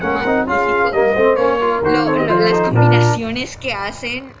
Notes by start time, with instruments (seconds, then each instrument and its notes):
0.00 tuba A#3, trombone C#4, horn A#4, trumpet F#5
0.24 tuba C4, trombone D#4
0.47 tuba C#4, trombone F4, horn G#4, trumpet F5
0.92 tuba G3, trombone A#3, horn A#4, trumpet D#5
1.12 tuba A3, trombone C4, horn C5
1.35 tuba A#3, trombone C#4, trumpet C#5
1.57 trombone F4, horn A#4
1.82 tuba D#3, trombone F#4, trumpet C5
2.05 trombone C4, horn A4, trumpet C#5
2.17 horn G4, trumpet D#5
2.28 tuba F3, trombone F4, horn A4, trumpet C5
2.51 trombone D#4
2.70 tuba A#2, trombone D4, horn F4, trumpet A#4